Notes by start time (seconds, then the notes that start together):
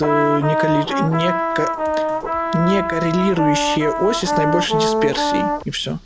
0.02 E4
0.42 D#4
0.88 C#4
1.13 E4
1.77 D#4
2.25 E4
3.36 D4
3.79 E4
4.25 D4
4.68 A3
5.15 D4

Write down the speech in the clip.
э, неколи... не... не коррелирующие оси с наибольшей все.